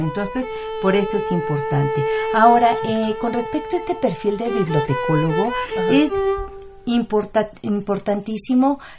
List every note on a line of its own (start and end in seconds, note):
0.00 0.41 B4
0.41 4.44 A4
4.46 4.67 G4
4.68 4.88 A4
4.88 5.29 B4
5.29 5.47 A4
5.47 5.68 B4
5.69 6.08 A4
6.08 6.50 G4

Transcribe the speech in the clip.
Entonces, por eso es importante. Ahora, eh, con respecto a este perfil del bibliotecólogo, es importa- importantísimo